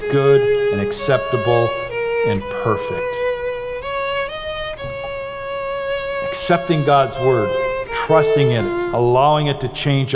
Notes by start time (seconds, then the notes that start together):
0.00 G#4
0.98 C#5
1.89 A#4
2.40 B4
3.81 C#5
4.28 D#5
4.77 C#5
7.14 C5
7.86 A#4
8.08 A4
8.56 F4